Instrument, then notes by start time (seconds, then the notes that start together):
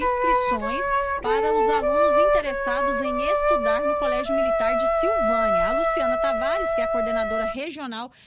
flute
0.00 B4
0.60 C#5
1.24 A4
1.81 D5
2.44 C#5
3.03 D5
4.24 E5